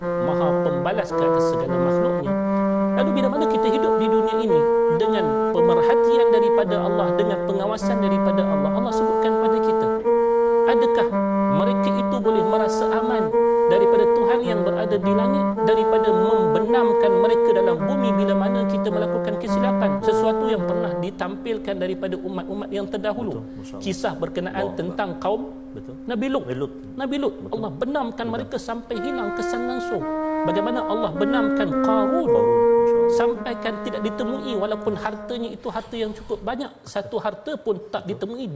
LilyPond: \new Staff \with { instrumentName = "bassoon" } { \time 4/4 \tempo 4 = 54 f4 e8 f8 g4 a4 | ais8 a8 ais4 f4 g4 | a4 ais4 g4 a4 | ais4 f8 g8 a4 ais4 |
g4 f8 g8 a8 f8 c'4~ | c'1~ | c'2 f'4 dis'4 | cis'8 c'8 ais4 gis2 | }